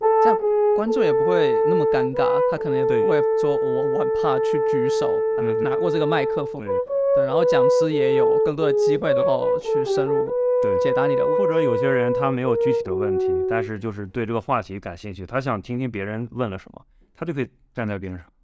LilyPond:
\new Staff \with { instrumentName = "horn" } { \time 4/4 \tempo 4 = 140 a'4 gis'4 a'2~ | a'4 b'4 a'2~ | a'1~ | a'2.~ a'8 b'8 |
cis''4 b'4. a'4. | gis'4 cis''4 b'8 a'8 g'8 a'8 | b'1~ | b'4 ais'4 fis'2 | }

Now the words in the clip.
这样观众也不会那么尴尬，他可能也不会说我我很怕去举手拿对对拿过这个麦克风，对对，然后讲师也有更多的机会，然后去深入对。解答你的问题。或者有些人他没有具体的问题，但是就是对这个话题感兴趣，他想听听别人问了什么，他就可以站在边上。